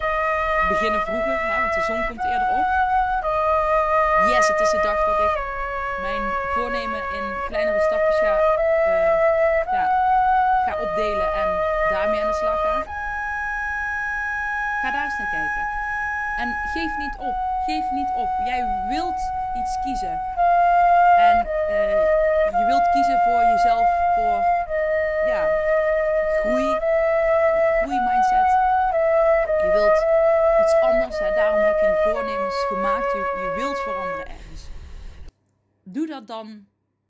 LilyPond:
\new Staff \with { instrumentName = "flute" } { \time 4/4 \tempo 4 = 56 dis''4 e''4 fis''4 dis''4~ | dis''4 cis''2 dis''4 | e''4 fis''4 dis''2 | gis''1 |
fis''2. f''4 | dis''4 f''2 dis''4~ | dis''4 e''4 fis''4 e''8 dis''8 | e''4 dis''4 cis''2 | }